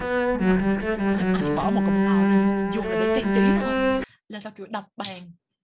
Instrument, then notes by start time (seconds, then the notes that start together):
cello
0.00 B3
0.39 F#3
0.60 G3
0.81 A3
0.98 G3
1.20 F#3
1.40 D3
1.62 G3
2.82 A3
3.23 G3
3.61 C4